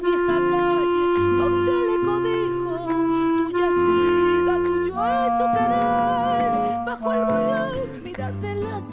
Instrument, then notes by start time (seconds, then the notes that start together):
clarinet
0.00 F4
2.83 E4
3.50 F4
4.92 A#3
6.99 A3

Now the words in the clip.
vieja calle donde le codijo, tuya es su vida, tuyo es su querer. Bajo el volón, mirar de las